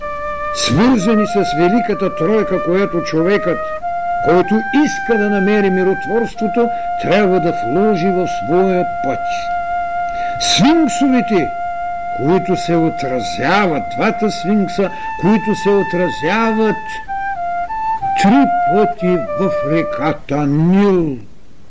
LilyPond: \new Staff \with { instrumentName = "flute" } { \time 4/4 \tempo 4 = 95 d''4. dis''8 f''4 d''4~ | d''4 dis''4 f''4 g''4~ | g''2 f''2~ | f''1~ |
f''1~ | f''2.~ f''8 a''8~ | a''2. g''8 f''8 | a''8 g''8 f''4 e''8 d''4. | }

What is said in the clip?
свързани с великата тройка, която човекът, който иска да намери миротворството, трябва да вложи в своя път. Сфинксовете, които се отразяват, двата сфинкса, които се отразяват три пъти в реката Нил,